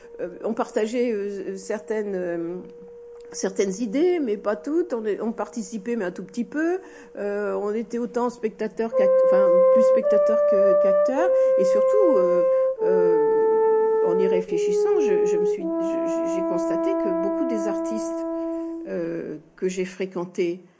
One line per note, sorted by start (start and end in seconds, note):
0.00 8.89 A#4
8.91 10.03 C5
10.03 11.14 D5
11.15 12.77 C5
12.77 14.44 A4
14.47 15.59 G#4
15.59 18.92 E4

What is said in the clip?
euh, on partageait euh, certaines euh, certaines idées, mais pas toutes. On, participait, mais un tout petit peu. on était autant spectateurs, enfin plus spectateurs qu'acteurs, et surtout. en y réfléchissant, je, j'ai constaté que beaucoup des artistes que j'ai fréquentés